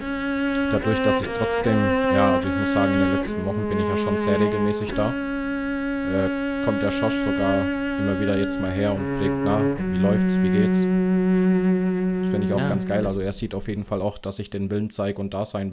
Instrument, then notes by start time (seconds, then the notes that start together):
cello
0.00 C#4
0.82 C4
1.25 A#3
1.64 C4
2.43 C#4
3.26 G#3
4.91 C#4
8.95 C#3
9.78 F#3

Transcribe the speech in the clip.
dadurch, dass ich trotzdem, ja, also ich muss sagen, in den letzten Wochen bin ich ja schon sehr regelmäßig da, äh, kommt der Schosch sogar immer wieder jetzt mal her und fragt, na, wie läuft's, wie geht's? Das finde ich auch ja. ganz geil. Also er sieht auf jeden Fall auch, dass ich den Willen zeige und da sein